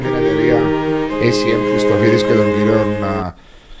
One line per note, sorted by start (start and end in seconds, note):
0.00 1.09 D#3
0.00 3.21 D#4
0.00 1.09 G4
0.00 1.08 A#4
1.08 3.23 G#3
1.08 3.23 G#4
1.08 3.22 C5